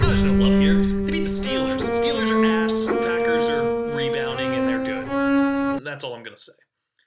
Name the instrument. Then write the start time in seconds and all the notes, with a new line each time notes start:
double bass
0.02 G3
1.44 C4
1.82 A#3
2.16 A3
2.91 A#3
4.33 C4
5.06 C#4